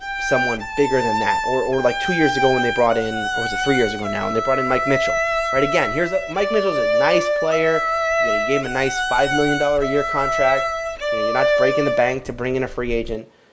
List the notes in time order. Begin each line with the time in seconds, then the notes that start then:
0.00 G5
0.60 A5
1.73 G5
2.89 F#5
4.03 E5
6.36 D5
7.51 E5
8.63 F#5
9.81 E5
11.00 D5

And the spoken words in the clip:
someone bigger than that. Or, or like two years ago when they brought in, or was it three years ago now, and they brought in Mike Mitchell. Right again, here's a, Mike Mitchell's a nice player. You know, you gave him a nice five million dollar a year contract. You know, you're not breaking the bank to bring in a free agent.